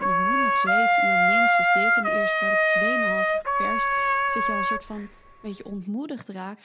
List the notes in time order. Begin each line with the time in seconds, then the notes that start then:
0.00 C#5
0.66 F5
2.03 D#5
3.45 C#5